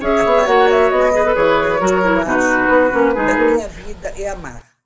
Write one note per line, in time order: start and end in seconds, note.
0.00 0.23 C#4
0.00 0.45 G#4
0.00 1.12 C#5
0.00 0.46 E5
0.25 0.46 B3
0.46 0.90 A#3
0.46 1.13 F#4
0.46 0.69 F#5
0.69 0.89 E5
0.89 1.35 B3
0.89 1.34 D#5
1.13 1.24 G#4
1.13 1.80 B4
1.25 1.34 A4
1.34 1.80 E3
1.34 1.79 G#4
1.34 2.24 C#5
1.79 2.23 F#3
1.79 2.02 F#4
1.79 2.25 A#4
2.03 2.24 E4
2.23 2.68 B2
2.23 2.90 D#4
2.23 3.14 F#4
2.23 3.62 B4
2.68 2.90 B3
2.90 3.16 A#3
2.90 3.13 C#4
3.14 3.37 G#3
3.14 3.59 D#4
3.14 3.59 G#4
3.37 3.59 A#3